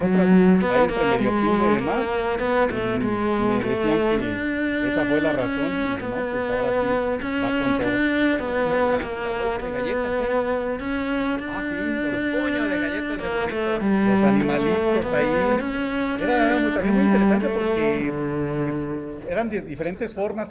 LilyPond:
\new Staff \with { instrumentName = "cello" } { \time 4/4 \tempo 4 = 100 fis4 b8 ais8 gis4 ais4 | b8 a8 gis4 a4 d'4~ | d'4 cis'4 b2 | cis'4 d'4 b4 ais4 |
b2 cis'4 d'4~ | d'2 ais8 a8 g4 | a4 b4 cis'4 d'4 | g4 a4 d2 | }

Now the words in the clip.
otras, ahí entre medio pingo y demás, pues me decían que esa fue la razón. Y dije, no, pues ahora sí, va con todo. ¿Y cómo olvidar la, bolsa de galletas, eh? Ah, sí. tu puño de galletas de burritos. Los animalitos ahí. Era, también muy interesante porque pues eran de diferentes formas,